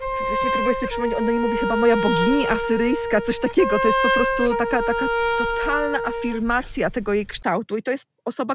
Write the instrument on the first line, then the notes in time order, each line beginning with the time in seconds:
oboe
0.00 C5
0.90 A#4
3.57 C5
4.49 A#4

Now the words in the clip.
Właśnie próbuję sobie przypomnieć, on do niej mówi chyba moja bogini asyryjska, coś takiego. To jest po prostu taka, taka totalna afirmacja tego jej kształtu i to jest osoba,